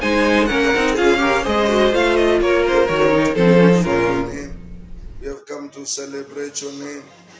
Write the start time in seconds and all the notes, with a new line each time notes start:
0.00 G#3 D#4 C5 G#5
0.45 A#3 C#4 A#4 F#5
0.75 C4 D#4
0.94 C#4 F4 G#4 F5
1.17 G4 A#4
1.42 G#3 G#4 C5 D#5
1.68 F#4
1.92 A3 F4 F5
2.16 D#5
2.40 A#3 A#4 C#5
2.67 C5
2.87 D#3 F#4 C#5
3.10 D#4
3.33 F3 C4 A4 C5
3.58 C#4
3.74 D#4
3.82 A#2 C#4 F4 A#4